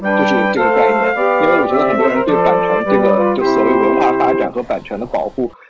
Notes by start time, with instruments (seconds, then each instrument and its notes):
0.00 bassoon G3, saxophone D4 B4, trumpet G5
0.54 bassoon A3, saxophone A4 C5, trumpet F5
1.14 bassoon B3, saxophone G4 D5
1.67 bassoon C4, trumpet E5
1.96 saxophone A4 C5
2.13 saxophone A#4
2.26 bassoon F3, saxophone A4, trumpet D5
2.84 bassoon G3, saxophone G4 B4
3.14 saxophone F4
3.36 bassoon C3, saxophone E4 G4, trumpet C5